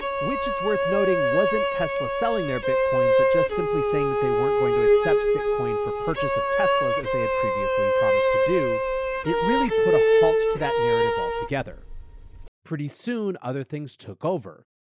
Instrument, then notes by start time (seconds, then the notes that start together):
violin
0.00 C#5
2.63 C5
3.49 G#4
6.15 C#5
7.03 C5
9.24 A#4
9.69 A4
10.60 A#4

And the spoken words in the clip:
which it's worth noting wasn't Tesla selling their Bitcoin, but just simply saying that they weren't going to accept Bitcoin for purchase of Teslas as they had previously promised to do, it really put a halt to that narrative altogether. Pretty soon, other things took over.